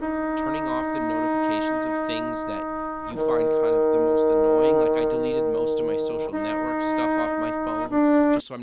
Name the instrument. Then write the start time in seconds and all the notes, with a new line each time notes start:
bassoon
0.00 D#4
3.14 D#3
6.31 D#4
7.90 D4